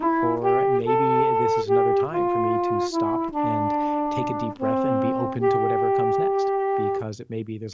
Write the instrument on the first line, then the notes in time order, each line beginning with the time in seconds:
saxophone
0.00 E4
0.41 G4
0.84 A4
1.65 G4
2.08 F4
2.89 E4
3.30 D4
4.56 C4
5.38 G4